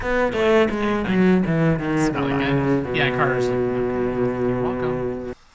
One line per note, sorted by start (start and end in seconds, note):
0.01 0.32 B3
0.32 0.68 A3
0.69 1.05 G#3
1.07 1.43 F#3
1.46 1.79 E3
1.79 2.13 D#3
2.13 2.84 C#3
2.84 5.33 B2